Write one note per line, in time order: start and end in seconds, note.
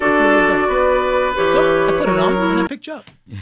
0.00 0.67 D4
0.00 1.33 F#4
0.00 0.67 A4
0.00 1.33 D5
0.67 1.35 B3
0.67 2.04 B4
1.35 2.04 E3
1.35 2.01 G4
1.35 2.67 C#5
2.01 2.67 F#3
2.01 2.35 F#4
2.01 2.67 A#4
2.37 2.67 E4